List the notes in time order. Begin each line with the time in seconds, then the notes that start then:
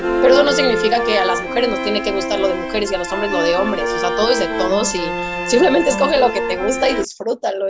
0.00 A3 C4 F4 F5
0.46 F3 F4 A4
0.92 A#3 D5 G5
1.44 C4 E4 C5
2.84 F4 A5
3.08 E4
3.29 D4 D5
3.54 C4
3.78 A#3 G5
4.25 E4 C5
4.47 A3
4.69 G3 F4 A5
4.94 F3
5.89 G3
6.12 A3
6.33 A#3
6.56 C4 G5
6.81 E4 A#4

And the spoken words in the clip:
pero eso no significa que a las mujeres nos tiene que gustar lo de mujeres y a los hombres lo de hombres. O sea, todo es de todos y simplemente escoge lo que te gusta y disfrútalo